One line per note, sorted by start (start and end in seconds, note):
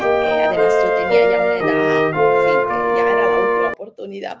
0.00 0.54 A#3
0.00 0.27 G4
0.00 1.07 D#5
0.00 0.54 G5
0.29 0.56 D#4
0.54 1.07 A3
0.54 1.09 C5
0.54 1.60 F5
1.07 1.60 A#3
1.07 1.61 A#4
1.07 1.59 D5
1.59 2.13 D#3
1.59 2.13 G4
1.59 2.12 A#4
1.59 2.12 D#5
2.12 2.68 A3
2.12 3.72 F4
2.12 2.66 C5
2.12 2.65 F5
2.66 3.74 A#3
2.66 3.72 A#4
2.66 3.74 D5